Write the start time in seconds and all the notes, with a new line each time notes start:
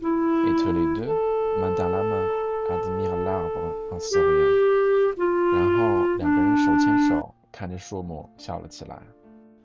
0.00 E4
1.01 A4
4.11 G4
5.16 F4
6.19 D4